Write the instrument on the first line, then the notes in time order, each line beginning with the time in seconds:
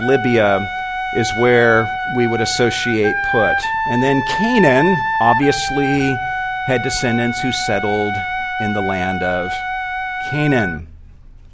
trumpet
0.00 F#5
3.02 G5
3.62 A5
5.41 G5
5.99 F#5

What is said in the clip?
Libya is where we would associate put. And then Canaan obviously had descendants who settled in the land of Canaan.